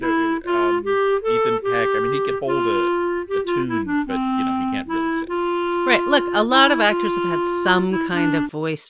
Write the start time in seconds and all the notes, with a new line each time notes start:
0.01 E4
0.44 F4
0.83 G4
1.21 A4
1.61 G4
2.45 F4
3.27 G4
3.44 F4
3.67 E4
3.85 D4
4.05 C4
4.85 E4
5.26 F4
6.48 E4
6.87 F4
7.89 E4
8.12 D4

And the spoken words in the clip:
know um, Ethan Peck. I mean, he could hold a a tune, but you know he can't really sing. Right. Look, a lot of actors have had some kind of voice